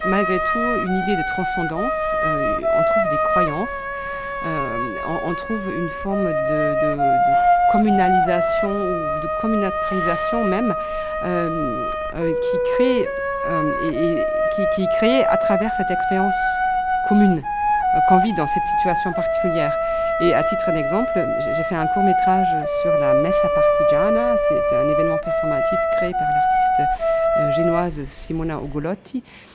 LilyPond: \new Staff \with { instrumentName = "flute" } { \time 4/4 \tempo 4 = 69 dis''4 fis''4 dis''4 e''8 dis''8 | cis''2. dis''4 | f''4 fis''8 e''8 dis''2~ | dis''2 b'4 cis''4 |
dis''4 e''4 fis''2 | gis''8 fis''8 gis''4 e''2~ | e''4 fis''4 d''2~ | d''4 e''4 fis''4 e''4 | }